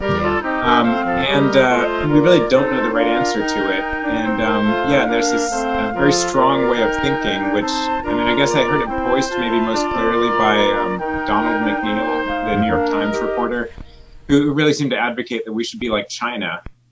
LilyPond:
<<
  \new Staff \with { instrumentName = "flute" } { \time 4/4 \tempo 4 = 142 d''4 dis''4 f''4 dis''4~ | dis''4 d''4 c''4 f''4 | g''2. f''4~ | f''2. d''4 |
g''2 a''4 ais''4~ | ais''4 g''4 a''2 | ais''2 g''2~ | g''4 f''4. dis''4. | }
  \new Staff \with { instrumentName = "oboe" } { \time 4/4 ais'8 a'8 g'4 c''8 a'8 ais'4 | c''4 ais'4 a'4 ais'4~ | ais'2 c''2 | ais'4 c''4 ais'8 a'8 ais'4~ |
ais'2 c''4 ais'4 | d''4 c''2 d''4~ | d''2 ais'2 | c''2 ais'2 | }
  \new Staff \with { instrumentName = "clarinet" } { \time 4/4 g'8 f'8 dis'8 d'8 c'4 g'4 | f'2 dis'4 f'4 | dis'2. f'8 dis'8 | d'4 c'4 f'2 |
dis'2. f'4~ | f'4 e'4 f'2~ | f'2 dis'2~ | dis'2 d'4 g'4 | }
  \new Staff \with { instrumentName = "bassoon" } { \time 4/4 g4 c'8 ais8 a8 f8 g4 | a4 ais4 c'4 d'4 | dis'4. d'8 c'8 ais8 a4 | ais4 a4 f4 ais4 |
dis4 dis'8 d'8 c'4 d'4 | ais4 c'4 f'8 e'8 d'8 c'8 | ais2 dis4 dis'8 d'8 | c'8 ais8 gis4 ais4 dis4 | }
>>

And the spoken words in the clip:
Yeah. Um, and uh, and we really don't know the right answer to it. And um, yeah, and there's this uh, very strong way of thinking, which I mean, I guess I heard it voiced maybe most clearly by um, Donald McNeil, the mm-hmm. New York Times reporter, who really seemed to advocate that we should be like China